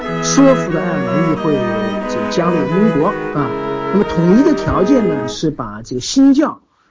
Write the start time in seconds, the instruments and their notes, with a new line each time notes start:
0.00 viola B3, trumpet G#4, violin E5
0.07 cello E3
0.68 cello F#3, viola A#3, trumpet F#4, violin C#5
1.05 trumpet E4
1.36 cello G3, trumpet D#4, violin D#5
2.01 cello G#3, viola B3, violin B4
2.36 cello F#3, viola A#3
2.67 cello E3, viola G#3, trumpet G#4
3.02 cello D#3, trumpet F#4
3.35 cello C#3, trumpet E4, violin A#4
4.03 cello D#3, trumpet D#4
4.39 viola G3
4.67 cello G#2, viola B3, violin G#4